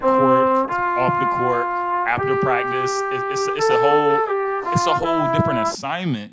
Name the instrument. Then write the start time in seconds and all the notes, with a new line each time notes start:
trombone
0.01 C4
0.68 F4
2.17 G4
3.58 A4
4.27 G4
4.65 F4
5.03 E4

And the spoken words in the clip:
court, it's off the court, after practice. It's it's, it's a whole it's a whole different assignment,